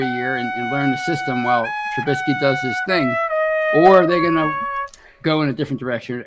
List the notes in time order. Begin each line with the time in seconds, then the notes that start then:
0.00 F#5
1.63 G#5
2.05 F#5
2.88 E5
3.29 D#5
4.08 C#5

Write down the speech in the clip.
a year and, and learn the system while Trubisky does his thing, or are they going to go in a different direction?